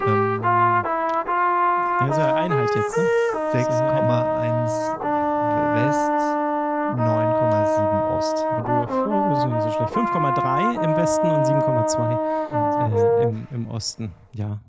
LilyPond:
\new Staff \with { instrumentName = "trombone" } { \time 4/4 \tempo 4 = 144 g'4 f'4 e'4 f'4~ | f'4 dis'4 gis'4 ais'4 | dis'1 | d'1~ |
d'8. dis'2.~ dis'16~ | dis'8. d'8 c'8 d'4 dis'4 f'16~ | f'4.~ f'16 dis'2~ dis'16~ | dis'2 d'4 ais4 | }